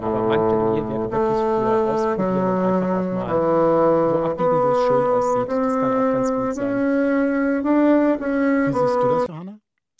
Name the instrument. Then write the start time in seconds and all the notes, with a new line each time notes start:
bassoon
0.00 A2
1.10 A3
2.17 F#3
3.26 E3
4.36 B3
5.47 C4
6.55 C#4
7.63 D4
8.19 C#4
8.72 B3